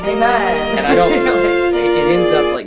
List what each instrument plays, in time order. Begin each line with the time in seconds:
0.00 tuba G3, viola A#3, violin A#4 D#5
0.86 tuba A3, viola F4, violin C5 F5
1.71 tuba A#3, violin A#4 D5
2.15 violin G#4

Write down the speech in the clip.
Amen. And I don't- like It ends up like